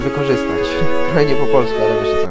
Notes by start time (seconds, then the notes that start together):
0.00 C#4 E4 G#4 C#5
0.58 B3
1.14 A3 A4
1.70 F#4 D#5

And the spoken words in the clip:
wykorzystać. Trochę nie po polsku, ale wiesz o co